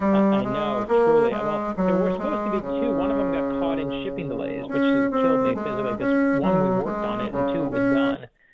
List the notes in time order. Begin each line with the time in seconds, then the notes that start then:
0.00 G3
0.43 G#3
0.87 A#3
1.30 G#3
1.76 F#3
2.18 G#3
2.61 C#3
4.68 C#4
5.11 C4
5.54 G#3
5.98 C#4
6.42 F#3
6.84 G#3
7.32 C#3
7.70 C#4